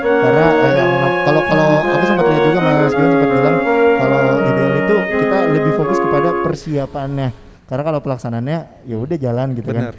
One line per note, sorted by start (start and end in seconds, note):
0.00 0.71 A#3
0.00 0.38 C#4
0.00 1.81 C#5
0.00 0.75 F#5
0.38 0.74 D#4
0.71 1.43 F3
0.71 1.47 F4
0.71 2.16 G#5
1.48 1.81 F#3
1.48 1.79 D#4
1.79 2.17 G#3
1.79 2.52 F4
1.79 2.20 C5
2.16 2.54 A#3
2.16 2.55 C#5
2.16 2.89 F#5
2.55 2.93 C4
2.55 2.91 D#4
2.55 2.73 D#5
2.75 3.65 G#4
2.91 5.08 C#4
2.91 3.28 C#4
2.91 4.35 F5
3.28 3.64 C4
3.64 4.00 A#3
3.64 5.08 A#4
4.02 4.38 G#3
4.36 5.10 F#3
4.36 5.81 D#5
5.08 5.80 G#3
5.08 5.80 C4
5.08 6.52 G#4
5.80 6.53 C#3
5.80 6.56 F4
5.80 6.53 C#5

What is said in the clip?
Karena eh, yang kalau kalau aku sempat lihat juga Mas Juan sempat bilang kalau IBL itu kita lebih fokus kepada persiapannya. Karena kalau pelaksanaannya ya udah jalan gitu Benar, kan.